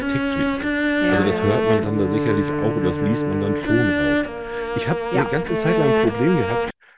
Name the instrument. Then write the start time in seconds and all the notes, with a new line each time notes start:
cello
0.00 C#4
0.62 D4
1.22 A3
1.82 D3
3.66 D4
4.25 A#3
5.47 A3
6.07 A#3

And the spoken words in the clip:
tickt wie ich. Ja, also das ja. hört man dann da sicherlich auch oder das liest man dann schon raus. Ich habe Ja. eine ganze Zeit lang ein Problem gehabt